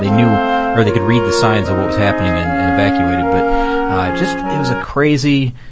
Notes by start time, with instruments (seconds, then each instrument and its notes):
0.00 bassoon A3, clarinet C4, oboe C5, flute F5
0.82 bassoon A#3, clarinet F4, oboe A#4, flute C#5
1.62 bassoon C4, clarinet D#4, flute D#5
2.03 oboe G#4
2.43 clarinet C#4, bassoon C#4, flute F5
3.21 bassoon A#3, oboe A#4
3.63 flute F#5
4.00 bassoon F3, oboe G#4, flute G#5
4.42 bassoon F#3, oboe A#4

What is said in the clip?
They knew or they could read the signs of what was happening and, and evacuated. But uh, just it was a crazy